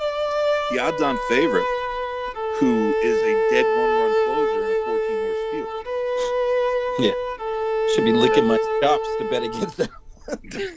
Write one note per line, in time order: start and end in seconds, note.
0.00 0.78 D5
0.79 2.34 B4
2.34 5.84 A4
5.84 7.37 B4
7.37 9.71 A4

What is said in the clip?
the odds-on favorite, who is a dead one-run closer in a 14-horse field. Should be licking my chops to bet against that.